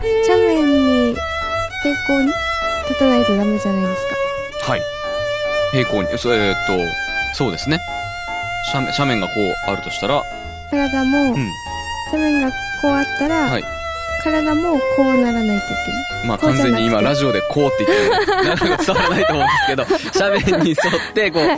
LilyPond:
\new Staff \with { instrumentName = "violin" } { \time 4/4 \tempo 4 = 106 a'4 d''4 e''4 fis''4 | e''4 d''4 cis''2 | d''2. f''4 | g''4 f''2.~ |
f''2. g''4 | ais''4. gis''8 g''4. f''8 | e''2 c''4 f''4~ | f''4 e''4 d''4 c''4 | }